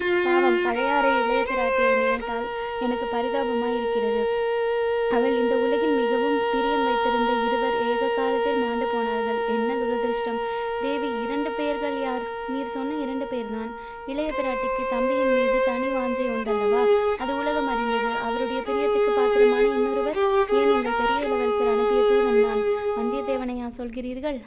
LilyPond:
\new Staff \with { instrumentName = "violin" } { \time 4/4 \tempo 4 = 82 f'4 ais'4 c''4 ais'4~ | ais'1~ | ais'1~ | ais'1~ |
ais'2.~ ais'8 c''8~ | c''2~ c''8 gis'4 ais'8~ | ais'4. gis'2 g'8 | gis'8 ais'8 gis'2. | }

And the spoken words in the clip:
பாவம் பழையாறை இளைய பிராட்டியை நினைத்தால் எனக்கு பரிதாபமாய் இருக்கிறது அவள் இந்த உலகில் மிகவும் பிரியம் வைத்திருந்த இருவர் ஏக காலத்தில் மாண்டு போனார்கள். என்ன துரதிருஷ்டம்? தேவி இரண்டு பேர்கள் யார்? நீர் சொன்ன இரண்டு பேர்தான். இளைய பிராட்டிக்கு தம்பியின் மீது தனி வாஞ்சை உண்டல்லவா? அது உலகம் அறிந்தது. அவருடைய பிரியத்துக்கு பாத்திரமான இன்னொருவர் ஏன் உங்கள் பெரிய இளவரசர் அனுப்பிய தூதன்தான்? வந்தியத்தேவனையா சொல்கிறீர்கள்?